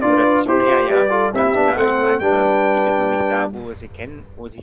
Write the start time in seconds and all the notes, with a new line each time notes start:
0.00 D4 F4 B4 D5
0.45 E4 G4 C5
0.67 F4
0.89 G3 B4 D5
1.09 F4 A4
1.31 C4 E4 G4 E5
1.54 B3 D4
1.75 A3 C4 A4 F#5
2.19 G3 D4 B4 G5